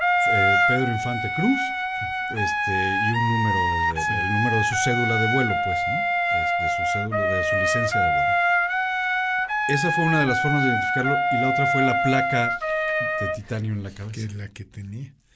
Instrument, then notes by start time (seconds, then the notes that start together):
trumpet
0.00 F5
0.77 F#5
2.35 G#5
3.13 A#5
3.95 G#5
4.72 F#5
5.49 F5
7.11 D#5
7.91 F5
8.68 F#5
9.48 G#5
10.26 F#5
11.03 F5
12.60 D#5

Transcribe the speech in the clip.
eh, Pedro Infante Cruz este y un número de el número de su cédula de vuelo pues no es de su cédula de su licencia de vuelo esa fue una de las formas de identificarlo y la otra fue la placa de titanio en la cabeza. Que es la que tenía.